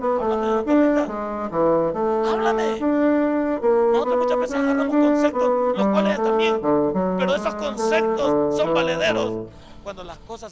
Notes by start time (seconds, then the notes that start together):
0.00 B3
0.19 A3
0.65 D4
1.07 G#3
1.50 E3
1.92 A3
2.79 D4
3.61 A#3
4.03 B3
4.49 C#4
4.90 D4
5.32 B3
5.76 G3
6.15 A3
6.62 D3
6.92 F#3
7.34 G#3
7.76 A3
8.21 D3
8.62 E3
9.03 A2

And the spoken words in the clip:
Háblame de no te rindas. Háblame. Nosotros muchas veces agarramos conceptos, los cuales también, pero esos conceptos son valederos cuando las cosas